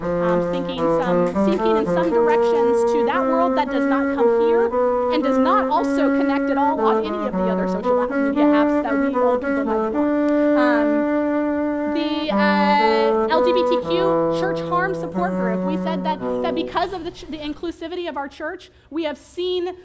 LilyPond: \new Staff \with { instrumentName = "bassoon" } { \time 4/4 \tempo 4 = 115 f4. e8 f8 g8 a8 f8 | ais2 c'4 cis'4 | ais4 b4 c'4 cis'4~ | cis'4 a8 gis8 fis4 b8 cis'8 |
d'4 cis'8 b8 cis'8 a8 d'4~ | d'2.~ d'8 g8~ | g8 a4 b4 e4.~ | e4 fis2 b,4 | }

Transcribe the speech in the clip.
um, thinking some, thinking in some directions to that world that does not come here and does not also connect at all on any of the other social app, media apps that we old people might be on. The uh, LGBTQ church harm support group. We said that, that because of the, the inclusivity of our church, we have seen